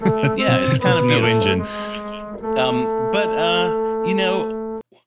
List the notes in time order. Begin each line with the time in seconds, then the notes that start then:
0.00 A3
0.37 C4
0.79 B3
1.20 A3
1.56 G#3
2.41 A3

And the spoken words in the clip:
yeah, it's kind of no engine. Um, but uh, you know,